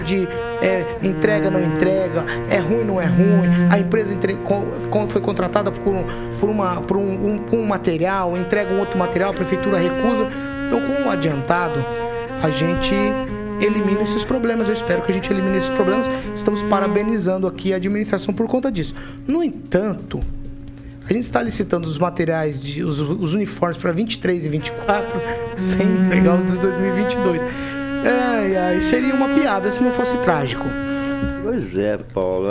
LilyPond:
\new Staff \with { instrumentName = "cello" } { \time 4/4 \tempo 4 = 61 ais4 dis4 ais,4 f4 | ais,1~ | ais,8 ais4 c'4 cis'4 ais8~ | ais8 c'4 gis4 ais4 c'8~ |
c'8 gis4 cis'2~ cis'8~ | cis'1~ | cis'4 ais4 fis4 b4 | cis'4 dis'8 cis'8 b4 cis'4 | }